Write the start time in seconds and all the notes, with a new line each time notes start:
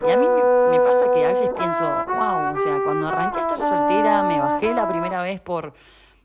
0.01 B3
1.58 E4
2.07 F#4
2.54 G4
3.09 F#4
3.33 E4
3.59 D4
4.62 E4